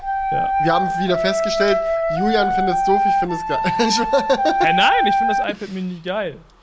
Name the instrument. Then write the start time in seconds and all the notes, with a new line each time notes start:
flute
0.00 G5
1.08 E5
2.16 F#5
2.70 G5
3.27 A5
4.36 G5